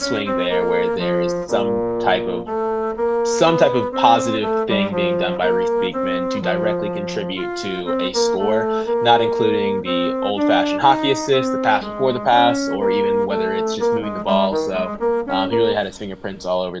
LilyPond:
\new Staff \with { instrumentName = "bassoon" } { \time 4/4 \tempo 4 = 122 cis'8 c'8 ais4 f4 ais,4~ | ais,4 a4 ais4 b4 | c'4 a8 g8 f4 ais4 | c'4 f2 f'4 |
c'8 ais8 a4 ais2 | c'4 d'4 dis'4 c'4 | gis4 cis'4 ais4 a4 | ais8 gis8 g8 dis8 gis8 ais8 cis'8 ais8 | }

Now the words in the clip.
swing there where there is some type of some type of positive thing being done by Reece Beekman to directly contribute to a score, not including the old fashioned hockey assist, the pass before the pass, or even whether it's just moving the ball. So um, he really had his fingerprints all over